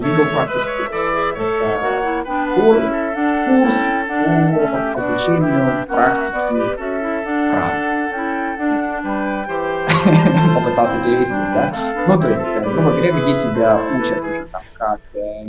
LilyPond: <<
  \new Staff \with { instrumentName = "flute" } { \time 4/4 \tempo 4 = 133 e''1 | fis''4 g''8 fis''8 e''4 fis''4 | g''4 fis''4 e''4 d''4 | e''4 fis''8. e''16 d''4 e''4 |
fis''2 g''4 fis''4 | g''2 a''2 | g''2 f''4 e''4 | d''4 e''4 c''4 b'4 | }
  \new Staff \with { instrumentName = "oboe" } { \time 4/4 cis''4 b'8 cis''8 d''4 cis''4~ | cis''4 b'4. a'4.~ | a'2~ a'8 g'8 fis'4 | g'4 fis'4. b'8 a'4~ |
a'1 | b'4 c''2.~ | c''4. b'8 a'4 g'8 a'8 | b'2~ b'8 a'4 gis'8 | }
  \new Staff \with { instrumentName = "clarinet" } { \time 4/4 a'4 b'4 a'8 gis'8 a'4 | fis'8 e'8 d'4 e'4 d'4 | e'4 d'4 cis'4 d'8 fis'8 | e'8 d'8 cis'4 b8 g'8 fis'8 e'8 |
d'2 e'4 d'4~ | d'4 g'2 f'4 | e'4 d'4 c'8 d'8 e'8 f'8 | g'4 gis'4 e'2 | }
  \new Staff \with { instrumentName = "bassoon" } { \time 4/4 a4 gis4 e4 a4 | ais4 b4 cis'4 d'4 | cis'4 d'4 a4 b4~ | b4 ais4 b4 cis'4 |
d'2 cis'4 d'4 | g4 e4 f8 g8 a8 b8 | c'4 g4 a8 b8 c'4 | g8 f8 e4 a4 e4 | }
>>